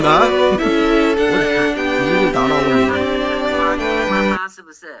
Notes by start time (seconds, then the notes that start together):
0.00 B3 F#4 B4 D5
0.57 C#4 E4 A4 E5
1.17 D4 F#5
1.74 B3 G4 G5
2.33 C4 E5
2.90 D4 D5
3.49 B3
3.78 A3 B4 G5
4.08 G3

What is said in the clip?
啊？我对啊，直接就答到问题了吗？那个什么杜妈妈是不是？